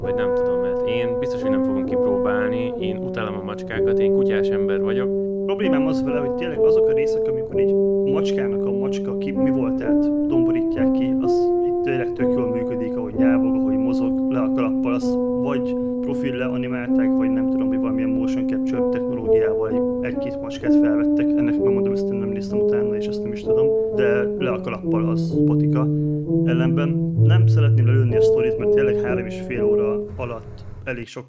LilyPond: \new Staff \with { instrumentName = "tuba" } { \time 4/4 \tempo 4 = 64 b4. c'8 b4 fis4 | g2 c'8 b8 a4 | g2 c'8 d'8 e'8 c'8 | f'4 b4 c'2 |
b2 c'2 | b8 a8 b8 cis'8 d'4 g4 | gis4 a8 gis8 fis8 e8 d4 | e4 a,4 a8 gis8 fis8 gis8 | }